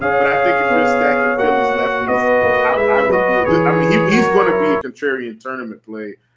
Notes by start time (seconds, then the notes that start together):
0.00 C#4 G#4 C#5 F5
0.69 B3
1.37 A#3 F#4 F#5
2.07 B3 B4 D#5
2.42 A#3
2.75 G#3 E4 E5
3.06 F#3 F#4 D#5
3.45 E3 G#4 C#5
4.11 F#3 F#4 A#4
4.50 E4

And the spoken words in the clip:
but I think if you're stacking Phillies lefties, I, I would do it. I mean, he, he's going to be a contrarian tournament play.